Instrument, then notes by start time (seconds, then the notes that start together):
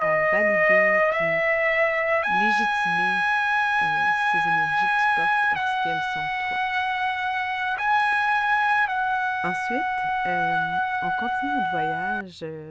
trumpet
0.00 D#5
1.11 E5
2.22 G#5
5.55 F#5
7.77 G#5
8.87 F#5